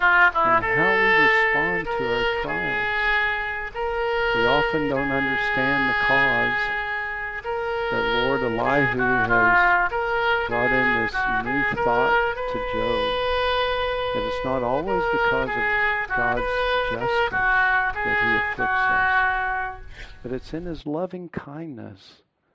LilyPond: \new Staff \with { instrumentName = "oboe" } { \time 4/4 \tempo 4 = 97 f'8 e'8 a'2 ais'4 | gis'2 ais'2 | gis'1 | ais'2 gis'8 fis'8 f'4 |
ais'4 gis'4 fis'8 gis'8 ais'4 | b'1 | ais'4 gis'4 fis'8 b'4 ais'8 | fis'4 gis'4 fis'2 | }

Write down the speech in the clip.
and how we respond to our trials. We often don't understand the cause, but Lord Elihu has brought in this new thought to Job that it's not always because of God's justice that he afflicts us, but it's in his loving kindness